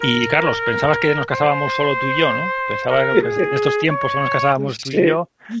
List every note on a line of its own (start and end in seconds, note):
0.00 1.28 A#4
1.30 2.89 C5
2.89 3.21 A#4
3.22 3.87 G#4
3.88 4.52 C#5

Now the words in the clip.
Y Carlos, pensabas que nos casábamos solo tú y yo, ¿no? Pensabas que en estos tiempos solo nos casábamos tú y yo.